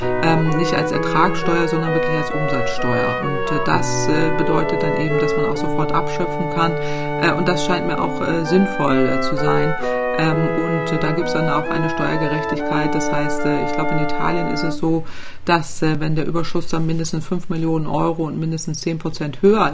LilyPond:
<<
  \new Staff \with { instrumentName = "trumpet" } { \time 4/4 \tempo 4 = 130 b'2 cis''2 | dis''4 e''4 dis''4 cis''4 | b'2 e''2 | fis''1~ |
fis''2~ fis''16 g''4 e''8.~ | e''16 fis''4 dis''4 e''4.~ e''16~ | e''16 fis''4 gis''4 a''4 fis''8.~ | fis''4 f''2. | }
  \new Staff \with { instrumentName = "horn" } { \time 4/4 fis'4 b'2 ais'4 | b'4 cis''4 b'4 ais'4 | fis'2 b'4 a'4~ | a'1~ |
a'2~ a'16 b'4 c''8.~ | c''4~ c''16 b'2~ b'8.~ | b'2~ b'16 a'4.~ a'16~ | a'1 | }
  \new Staff \with { instrumentName = "trombone" } { \time 4/4 dis'4 fis'4 gis'4 fis'4~ | fis'2.~ fis'8 e'8 | d'2. cis'4 | d'1~ |
d'2.~ d'16 g'8.~ | g'16 a'4 fis'4 gis'4.~ gis'16~ | gis'16 dis'4 e'2 d'8.~ | d'1 | }
  \new Staff \with { instrumentName = "tuba" } { \time 4/4 b,8 cis8 dis4 e4 fis4 | b4 ais4 b4 fis4 | b,4 b8 a8 gis4 a4 | d1~ |
d16 d'4 c'4 b4 c'8.~ | c'16 a4 b4 e4.~ e16~ | e16 b4 e'4 cis'8. d'4~ | d'1 | }
>>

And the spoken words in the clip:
ähm, nicht als Ertragssteuer, sondern wirklich als Umsatzsteuer. Und äh, das äh, bedeutet dann eben, dass man auch sofort abschöpfen kann. Äh, und das scheint mir auch äh, sinnvoll äh, zu sein Ähm, und äh, da gibt es dann auch eine Steuergerechtigkeit. Das heißt, äh, ich glaube, in Italien ist es so, dass äh, wenn der Überschuss dann mindestens 5 Millionen Euro und mindestens 10 Prozent höher